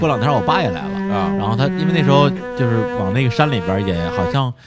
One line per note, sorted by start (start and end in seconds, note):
0.01 0.79 B3
0.79 1.57 G3
1.57 2.36 F#3
2.39 3.17 B3
3.17 3.94 A#3
3.94 4.34 B3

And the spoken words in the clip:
过两天我爸也来了。啊，然后他因为那时候就是往那个山里边也好像